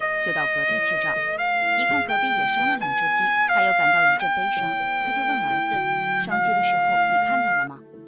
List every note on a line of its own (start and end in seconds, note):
0.00 1.38 D#5
1.38 2.07 F5
2.08 2.78 G5
2.80 3.49 G#5
3.49 4.18 F5
4.19 6.28 G5
6.29 7.67 F5